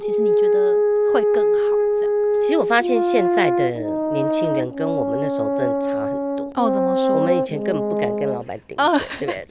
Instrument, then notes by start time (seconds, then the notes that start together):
horn
0.00 G#4
2.79 F4
3.74 D#4
4.68 C#4
6.55 C4
7.48 G#3